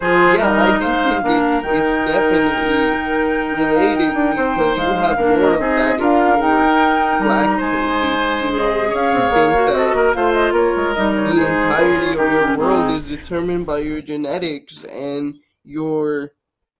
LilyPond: <<
  \new Staff \with { instrumentName = "flute" } { \time 4/4 \tempo 4 = 148 c''4 dis''4 f''2 | g''1~ | g''4~ g''16 f''8 g''2 f''16~ | f''4~ f''16 dis''4. f''4 g''16~ |
g''4.~ g''16 ais''4 gis''4~ gis''16~ | gis''4 dis''4 f''2 | dis''4 f''8 dis''8 cis''4 dis''8 cis''8 | c''4 ais'8 c''16 cis''16 ais'4 gis'4 | }
  \new Staff \with { instrumentName = "oboe" } { \time 4/4 gis'4 ais'4 c''4 ais'4~ | ais'1~ | ais'2~ ais'8. c''4~ c''16~ | c''8. ais'4 gis'4 ais'4~ ais'16~ |
ais'2~ ais'8. c''4~ c''16~ | c''2 cis''2 | a'8 ais'8 c''4 ais'2 | gis'2 g'4 dis'4 | }
  \new Staff \with { instrumentName = "clarinet" } { \time 4/4 f'4 dis'2 d'4 | dis'1~ | dis'1~ | dis'8. d'4 dis'4 f'4 dis'16~ |
dis'1~ | dis'4 gis'2~ gis'8 fis'8~ | fis'4 f'2 dis'4~ | dis'4 f'4 dis'8 cis'8 c'4 | }
  \new Staff \with { instrumentName = "bassoon" } { \time 4/4 f4 g4 gis4 ais4 | dis1~ | dis8. dis'4. d'8 c'8 ais8 gis16~ | gis8. ais4 c'4 d'4 dis'16~ |
dis'4.~ dis'16 g4 gis4~ gis16~ | gis2 cis'8 c'8 ais4 | c'8 ais8 a4 ais8 gis8 g4 | gis4 cis4 dis4 gis,4 | }
>>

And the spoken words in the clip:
yeah, I do think it's it's definitely related because you have more of that if you're black pilled, if you know, if you Hmm. think that the entirety of your world is determined by your genetics and your